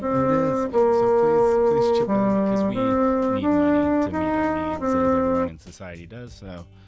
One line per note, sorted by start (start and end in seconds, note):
0.00 0.68 C4
0.72 2.06 A#3
2.06 2.73 G3
2.73 3.41 C4
3.41 4.09 D4
4.12 4.80 D#4
4.80 5.48 C4